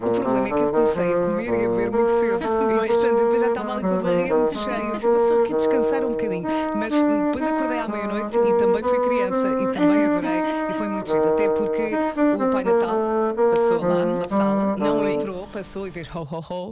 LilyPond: \new Staff \with { instrumentName = "bassoon" } { \time 4/4 \tempo 4 = 126 ais,8 c8 d8 dis8 f4 ais,4 | ais4 a4 ais4. gis8 | fis8 f8 dis8 gis4 ais4 dis8~ | dis4. dis'4 d'4 dis'8~ |
dis'8 gis4 ais4 b4 c'8~ | c'8 d'4 dis'4.~ dis'16 dis8.~ | dis4 dis'8 d'8 c'8 ais8 a4 | ais4 f4 g4 d4 | }